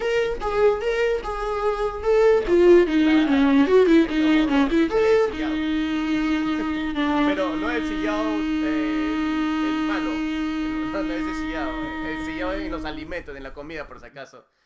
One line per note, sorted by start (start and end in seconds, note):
0.00 0.39 A#4
0.40 0.81 G#4
0.81 1.22 A#4
1.23 2.03 G#4
2.03 2.44 A4
2.47 2.86 F4
2.86 3.26 D#4
3.26 3.67 C#4
3.67 3.86 F#4
3.86 4.06 E4
4.09 4.48 D#4
4.48 4.68 C#4
4.70 4.90 E4
4.90 5.30 A4
5.32 6.94 D#4
6.94 7.35 D4
7.37 13.08 D#4